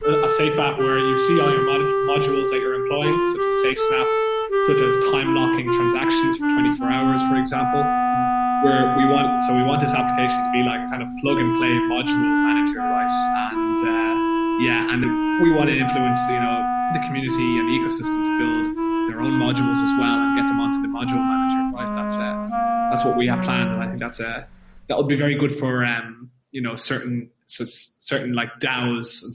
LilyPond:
\new Staff \with { instrumentName = "clarinet" } { \time 4/4 \tempo 4 = 80 a'4 g'2. | f'8 g'8 a'4 g'4 e'8 f'8 | e'8 d'8 c'4 b2~ | b2. e'4 |
d'4 b4 e'2 | dis'4 b2 e'4 | dis'4 e'8 dis'8 cis'2 | c'4 gis4 ais4 fis4 | }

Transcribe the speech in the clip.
a safe app where you see all your mod- modules that you're employing, such as SafeSnap, such as time locking transactions for 24 hours, for example. Mm. Where we want, so we want this application to be like a kind of plug and play module manager, right? And uh, yeah, and we want to influence, you know, the community and the ecosystem to build their own modules as well and get them onto the module manager, right? That's uh, that's what we have planned, and I think that's a that will be very good for um, you know certain so certain like DAOs and